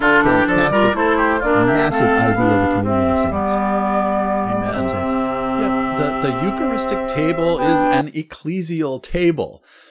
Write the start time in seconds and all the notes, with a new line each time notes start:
0.00 D3 D4 F4 A4
0.22 E3 G4
0.46 F3 A4 D5
0.69 G3 F4 A#4
0.92 A3 E4 A4 C5
1.16 G4
1.39 A#3 D4 F4 D5
1.66 G4 E5
1.89 A3 C4 A4 F5
2.35 B3 D4 G4
2.83 C4 E5
3.30 G3 B3 D5
4.72 C3 C4 E5
6.58 C4
7.56 B3 D4 G5